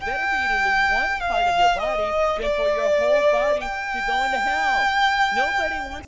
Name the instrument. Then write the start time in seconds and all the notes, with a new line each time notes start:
violin
0.00 G5
1.20 F5
1.78 D#5
2.42 D5
3.60 G5